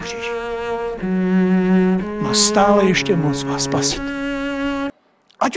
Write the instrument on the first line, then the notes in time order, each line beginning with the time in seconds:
cello
0.00 A#3
1.01 F#3
2.01 G#3
2.92 C#3
3.95 C#4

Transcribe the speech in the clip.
kříži, má stále ještě moc vás spasit. Ať